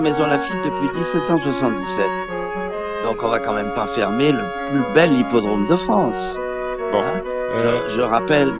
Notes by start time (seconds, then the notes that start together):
0.00 A#3 C#4 C#5 F#5
0.47 F#3 F#4 A#5
0.71 A#4
0.92 B3 D#5 G#5
1.36 C#4 F4 C#5
1.80 F#3 F#4 A#5
2.26 F3 G#4 G#5
2.54 F#3
2.69 G#3 C5 D#5
3.16 C#3 C#5 F5
4.54 C#4
4.76 B3
4.99 A#3 C#4
5.18 G#3
5.43 F#3 F#4 A#5
5.88 A#4 F#5
6.31 B3 B4 D#5
6.77 A#3 C#5 E5
7.23 B3 B4 D#5
7.66 E3 G#4 C#5
8.14 F#3 F#4 A#4
8.35 E4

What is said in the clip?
Maison Lafitte depuis 1777. Donc, on va quand même pas fermer le plus bel hippodrome de France. Bon, hein. euh, Je, je rappelle